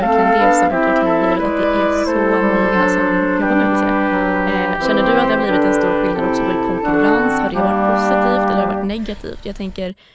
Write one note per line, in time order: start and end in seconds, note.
0.00 0.36 A3
0.00 0.36 C4
0.00 0.68 A4
0.00 0.69 F5
0.37 0.69 B3
0.37 0.71 D4
0.69 1.38 C4
0.69 2.72 E4
0.69 1.04 G4
0.69 1.37 E5
1.05 1.38 A4
1.38 2.05 G#3
1.38 2.06 B4
1.38 2.05 D5
2.05 2.39 A3
2.05 3.40 A4
2.05 3.40 C5
2.40 2.74 G3
2.72 3.42 F#3
2.72 4.76 D4
3.40 4.10 G3
3.40 6.81 G4
3.40 4.76 B4
4.10 4.77 F#3
4.77 5.45 E3
4.77 5.47 C4
4.77 5.46 C5
5.46 6.13 D3
5.46 6.15 D4
5.46 6.14 B4
6.13 6.81 C3
6.13 6.84 E4
6.13 7.50 A4
6.81 7.49 D3
6.81 7.17 D4
6.81 7.51 F#4
7.17 7.51 C4
7.52 8.90 G3
7.52 8.89 A#3
7.52 8.89 D4
7.52 8.89 G4